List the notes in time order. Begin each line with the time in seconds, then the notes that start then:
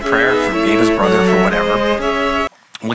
0.00 C#4 G#4 E5
0.26 B3 D#4
0.51 A3 E4 C#5
0.99 F#3 A4 F#5
1.27 E5
1.49 G#3 G#4 C5 D#5
1.98 C#4 C#5 E5